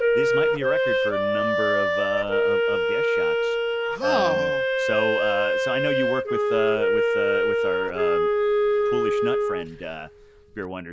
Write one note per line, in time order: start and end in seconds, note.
0.00 0.57 A#4
0.60 1.11 C5
1.11 2.24 D5
2.28 3.98 A#4
4.00 6.25 C5
6.25 6.77 G#4
6.77 7.90 A#4
7.95 9.64 G#4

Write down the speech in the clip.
this might be a record for a number of uh, of, of guest shots. Um, Oh, so uh, so I know you work with uh, with uh, with our uh, Poolish nut friend uh, Beer Wonder.